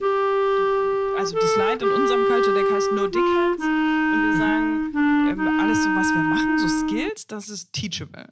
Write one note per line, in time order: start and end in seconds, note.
0.00 1.33 G4
1.33 1.77 A4
1.80 3.11 G4
3.11 3.56 F4
3.57 4.90 D#4
4.91 5.34 D4
5.34 7.09 D#4